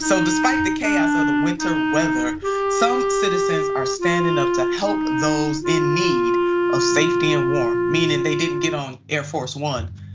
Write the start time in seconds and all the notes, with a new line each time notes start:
0.00 D#4
0.80 D4
1.56 D#4
2.42 G4
3.98 F4
4.81 D#4
5.61 F4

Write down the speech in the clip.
So, despite the chaos of the winter weather, some citizens are standing up to help those in need of safety and warmth, meaning they didn't get on Air Force One